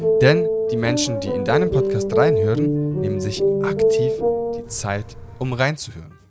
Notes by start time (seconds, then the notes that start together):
0.00 A3
0.85 D4
1.04 C#4
1.26 B3
1.48 A3
1.70 G3
2.10 A3
2.53 D3
2.93 F#3
3.38 G3
3.76 A3
4.20 A#3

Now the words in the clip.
denn die Menschen, die in deinem Podcast reinhören, nehmen sich aktiv die Zeit, um reinzuhören.